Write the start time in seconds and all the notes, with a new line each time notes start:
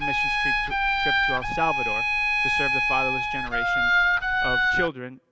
0.00 G#5
0.70 G5
1.41 G#5
3.51 F5
4.21 F#5